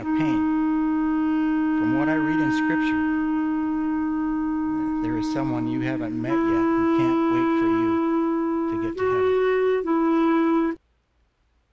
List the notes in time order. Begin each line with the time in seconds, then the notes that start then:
0.00 D#4
6.26 E4
8.95 F#4
9.83 E4